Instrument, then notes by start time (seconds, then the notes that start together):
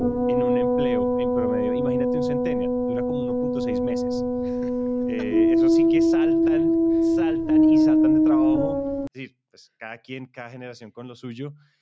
tuba
0.00 B3
5.31 E4
7.45 D#4
8.53 C#4